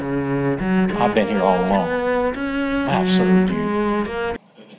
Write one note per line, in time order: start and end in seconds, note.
0.00 0.58 C#3
0.60 0.89 F#3
0.91 1.16 G#3
1.16 1.74 A#3
1.75 2.34 B3
2.34 2.90 C#4
2.90 3.48 F#3
3.50 4.06 G#3
4.06 4.35 A#3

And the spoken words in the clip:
I've been here all along. I have served you.